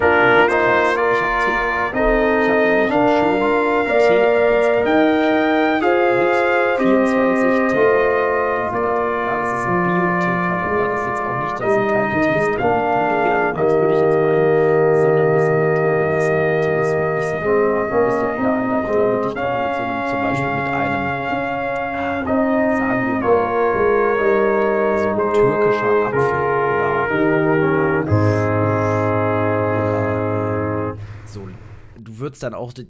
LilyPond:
<<
  \new Staff \with { instrumentName = "trumpet" } { \time 4/4 \tempo 4 = 62 ais'8 c''8 d''4 dis''4 f''4~ | f''4 g''4 f''4 dis''4~ | dis''4 d''2. | dis''4 f''4 dis''2~ |
dis''1 | f''2. dis''4 | cis''2 c''4 ais'4~ | ais'4 gis'2. | }
  \new Staff \with { instrumentName = "horn" } { \time 4/4 f'4 ais'4 a'4 ais'4 | d''4 dis''4 c''2~ | c''4 ais'2.~ | ais'4. gis'8 g'2~ |
g'2 gis'2~ | gis'1 | ais'2 gis'2 | g'4 dis'2. | }
  \new Staff \with { instrumentName = "trombone" } { \time 4/4 d'8 dis'8 f'4 dis'4 d'8 f'8 | ais'2 gis'4 g'4 | f'1 | dis'4 d'4 ais2~ |
ais2 c'8 cis'8 dis'8 c'8 | cis'2. dis'4 | f'4 dis'2 f'4 | dis'8 cis'8 c'2. | }
  \new Staff \with { instrumentName = "tuba" } { \time 4/4 ais2 c'4 d'4 | ais4 dis'4 f'4 c'4 | a4 ais4 f4 gis4 | g8 dis16 gis16 ais4 dis2~ |
dis2 gis8 ais8 c'8 gis8 | cis'4 cis4 cis'4 c'4 | ais8 gis8 g4 gis4 cis4 | dis4 gis,2. | }
>>